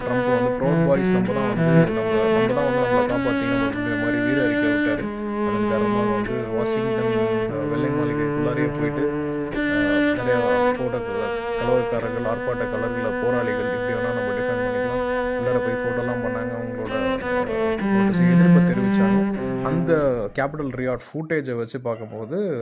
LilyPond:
\new Staff \with { instrumentName = "cello" } { \time 4/4 \tempo 4 = 96 b4 e8 fis8 gis8 e8 a4 | b4 cis'4 d'2 | gis2 a2 | d2.~ d16 d'8.~ |
d'16 b4 ais2 b8.~ | b1~ | b2. c'8 b8 | a8 g8 f4 g4 c4 | }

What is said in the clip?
ட்ரம்ப் வந்து ப்ரௌட் பாய்ஸ் நம்ம தான் வந்து நம்ம நம்ம தான் வந்து நம்மளை காப்பாற்றிக்கணும் அப்படின்ற மாதிரி வீர அறிக்கை விட்டார். அதன் காரணமாக வந்து வாஷிங்டன் வெள்ளை மாளிகைக்குள்ளாரையே போயிட்டு நிறையா ஃபோட்டோ கலவக்காரர்கள் ஆர்ப்பாட்ட கலர்களை போராளிகள் இப்படி வேணால் நம்ம டிஃபைன் பண்ணிக்கலாம். உள்ளார போய் ஃபோட்டோலாம் பண்ணாங்க அவங்களோட நோட்டீஸ் எதிர்ப்பை தெரிவித்தாங்க அந்த கேபிட்டல் ரியாட் ஃபூட்டேஜை வச்சு பார்க்கும்போது